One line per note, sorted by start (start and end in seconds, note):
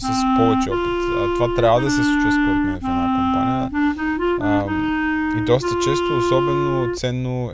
0.02 0.68 C4
0.68 1.73 F4
1.74 1.84 D#4
1.84 2.77 D4
2.80 3.71 C4
3.71 3.94 D4
3.95 4.18 D#4
4.18 4.39 F4
4.39 4.62 D4
4.64 5.57 D#4
5.60 6.98 F4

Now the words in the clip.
с повече опит. А, това трябва да се случва според мен в една компания. А, и доста често, особено ценно